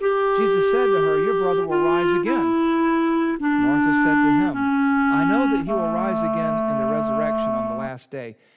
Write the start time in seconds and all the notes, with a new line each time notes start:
0.00 G4
1.68 F4
2.24 E4
3.39 D4
4.52 C#4
5.66 A3